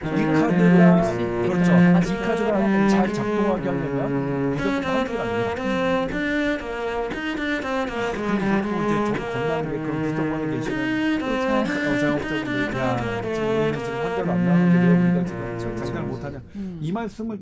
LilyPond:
\new Staff \with { instrumentName = "cello" } { \time 4/4 \tempo 4 = 118 dis4 f4 ais,4 f4 | ais4 g4 gis4 cis4~ | cis4 cis'8 c'8 ais4 c'4 | d'4 ais4 dis'8 d'8 c'8 ais8 |
gis8 g8 gis4 ais4 dis4~ | dis4 dis'4 c'4 d'4 | dis'8 d'8 c'8 ais8 a4 ais4 | f2 ais,2 | }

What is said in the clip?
좀이 카드가 그렇죠. 이 카드가. 잘 작동하게 하려면 네. 비수도권도 함께 가는 게 맞죠. 음. 음. 하, 근데 이것도 이제 저도 겁나는 게 그럼 비수도권에 계시는 또잘 어, 자영업자분들 음. 야 지금 우리는 지금 환자도 안 나오는데 왜 우리가 음. 지금 그쵸, 그쵸, 장사를. 못하냐 음. 이 말씀을